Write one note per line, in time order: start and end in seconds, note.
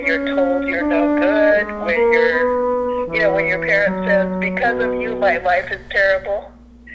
0.00 0.77 C#4
0.78 1.55 D4
1.55 1.93 G#3
1.94 2.30 A#3
2.30 3.06 B3
3.06 3.83 E3
3.85 4.62 F#3
4.62 5.38 B2